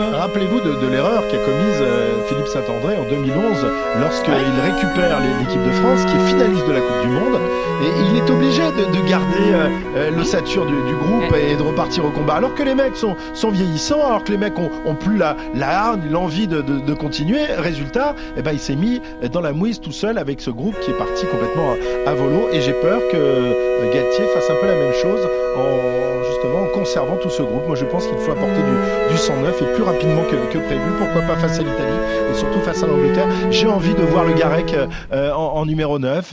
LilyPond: <<
  \new Staff \with { instrumentName = "violin" } { \time 4/4 \tempo 4 = 55 dis''2. e''4 | fis''4 e''4 dis''8 cis''4.~ | cis''4 b'2. | fis''1~ |
fis''1 | dis''1~ | dis''2 e''4 dis''4 | e''4 cis''4 a'4 b'4 | }
  \new Staff \with { instrumentName = "violin" } { \time 4/4 c''2. cis''4~ | cis''4 ais'4 b'2 | ais'4 fis'2. | b'1~ |
b'2. cis''4 | b'1~ | b'1~ | b'4 a'2 gis'4 | }
  \new Staff \with { instrumentName = "viola" } { \time 4/4 gis'1 | cis'4 fis'2 gis'4 | fis'8 e'8 dis'2.~ | dis'1~ |
dis'2. fis'4~ | fis'1~ | fis'2 gis'4 fis'4 | e'2 fis'8 a8 e'4 | }
  \new Staff \with { instrumentName = "cello" } { \time 4/4 gis2. cis'8 b8 | ais8 gis8 fis4 b4 e4 | fis4 b,2. | b1~ |
b2. ais4 | b1~ | b4. a8 g8 a8 b8 a8 | gis8 e8 a8 gis8 fis4 e4 | }
>>